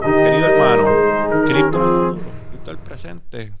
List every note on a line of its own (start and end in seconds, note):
0.00 0.45 D#3
0.00 1.50 D#4
0.00 0.45 G4
0.00 0.85 D#5
0.45 0.88 G3
0.45 1.06 A#4
0.85 1.30 G#3
0.85 1.28 C5
1.06 1.49 G#4
1.30 1.72 D#3
1.30 1.71 A#4
1.50 1.72 C#4
1.50 1.73 G4
1.71 2.15 F3
1.71 2.15 C4
1.71 2.18 F4
1.71 2.14 G#4